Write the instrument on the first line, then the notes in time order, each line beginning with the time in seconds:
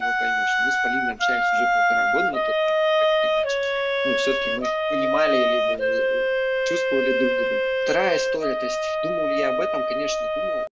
clarinet
0.00 F#5
1.19 F5
2.32 D#5
3.45 C#5
4.60 D#5
5.78 C5
8.39 D#5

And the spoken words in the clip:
его поймешь. А мы с Полиной общались уже полтора года на тот момент, так или иначе. Ну, все-таки мы понимали, либо э, чувствовали друг друга. Вторая история, то есть думал ли я об этом? Конечно, думал.